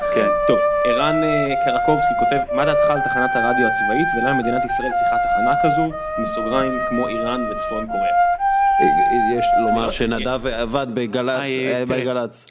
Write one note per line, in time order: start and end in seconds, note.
0.00 0.98 D5
0.98 1.47 E5
1.48 2.46 F5
2.47 2.94 D5
2.94 4.42 G5
4.42 4.66 F5
4.67 4.78 G5
4.78 4.90 G#5
4.90 5.88 F5
5.89 7.86 D#5
7.87 8.37 F5
8.37 9.33 G5
9.33 9.82 F5